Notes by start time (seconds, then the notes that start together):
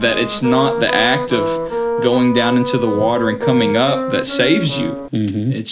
0.00 G#3
0.42 A#3
0.85 B3
1.29 E3
1.69 A#3
2.09 B3
3.39 A#3
3.83 C4
4.27 C#4
4.67 C#3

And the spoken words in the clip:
that it's not the act of going down into the water and coming up that saves you. It's